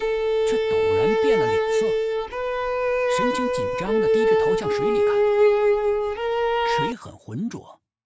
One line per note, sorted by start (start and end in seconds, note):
0.00 2.28 A4
2.31 3.85 B4
3.86 4.62 A4
4.62 6.16 G#4
6.16 6.92 A#4